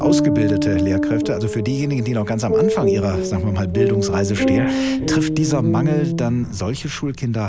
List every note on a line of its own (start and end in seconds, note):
0.00 1.22 D4
1.22 2.47 G#3
2.48 2.79 A3
2.81 3.11 G3
3.11 3.73 F#3
3.73 4.36 G3
4.38 5.01 C4
5.01 5.61 D#3
5.61 6.23 E3